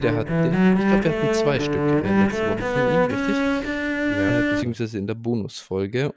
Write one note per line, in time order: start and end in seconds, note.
0.00 0.26 D3
0.28 0.51 E3
0.51 0.76 F#3
0.76 1.02 G3
1.03 1.54 A3
1.58 2.04 D3
2.04 2.30 G3
2.30 2.56 A3
2.60 3.10 B3
3.10 3.62 C#4
3.64 4.63 D4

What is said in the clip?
Der hat, den hat, ich glaube, wir hatten zwei Stück äh, letzte Woche von ihm, richtig? Ja. Äh, beziehungsweise in der Bonusfolge.